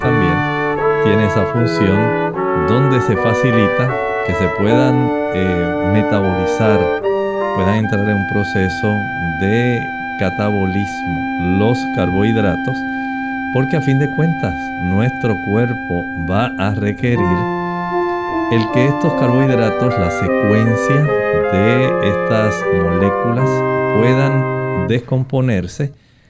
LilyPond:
<<
  \new Staff \with { instrumentName = "trumpet" } { \time 4/4 \tempo 4 = 77 d''4 cis''4 b'4 a'4 | d''4 e''4 fis''2 | g''4 ais''4 g''2~ | g''1~ |
g''1~ | g''2 a''2~ | a''4 g''8 f''8 dis''8 d''8 dis''8 f''8 | d''2 c''2 | }
  \new Staff \with { instrumentName = "horn" } { \time 4/4 a'2 gis'4 fis'4~ | fis'8 b'8 a'2. | ais'8 c''8 d''4 c''2~ | c''1~ |
c''1~ | c''1 | d''2 c''8 b'8 c''4~ | c''4 b'4 g'2 | }
  \new Staff \with { instrumentName = "trombone" } { \time 4/4 fis'4 e'4. d'8 cis'4 | b8 g'8 fis'8 e'8 d'2~ | d'4 g'8 f'8 e'2~ | e'1~ |
e'1~ | e'2 f'2~ | f'4 g'2 gis'4~ | gis'4 g'8 f'8 dis'2 | }
  \new Staff \with { instrumentName = "tuba" } { \time 4/4 d4 a4 e4 fis4 | b4 cis'4 d'2 | ais8 a8 g4 c'2~ | c'1~ |
c'1~ | c'2 f4 f'8 e'8 | d'8 c'8 b4 c'4 gis4 | f4 g4 c2 | }
>>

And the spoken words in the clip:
también tiene esa función donde se facilita que se puedan eh, metabolizar, puedan entrar en un proceso de catabolismo los carbohidratos, porque a fin de cuentas nuestro cuerpo va a requerir el que estos carbohidratos, la secuencia de estas moléculas puedan descomponerse